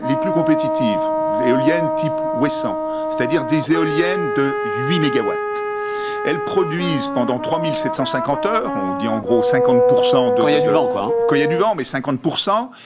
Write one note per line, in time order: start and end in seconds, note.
0.00 3.67 D#4
3.72 6.77 G#4
6.77 7.37 C#4
7.37 7.98 D#4
7.99 8.29 E4
8.31 8.62 D#4
8.62 9.23 C#4
9.23 11.03 B3
11.03 11.64 A#3